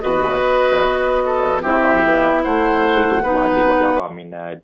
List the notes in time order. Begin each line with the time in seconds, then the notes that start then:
0.00 B3 F#4 B4 D#5
1.25 A4
1.62 C4 E4 G4 E5
2.04 B3
2.42 A3 C5 F#5
3.22 B3 D#4 B4